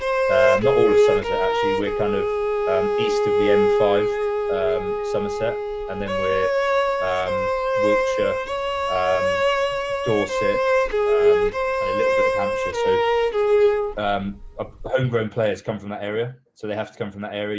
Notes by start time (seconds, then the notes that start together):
0.00 C5
0.61 G#4
1.22 A#4
1.83 G#4
6.06 C#5
7.25 C5
8.46 C#5
10.28 C5
10.91 G#4
11.52 C5
12.72 A#4
13.32 G#4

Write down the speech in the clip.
uh, not all of Somerset. Actually, we're kind of um, east of the M5, um, Somerset, and then we're um, Wiltshire, um, Dorset, um, and a little bit of Hampshire. So homegrown players come from that area, so they have to come from that area.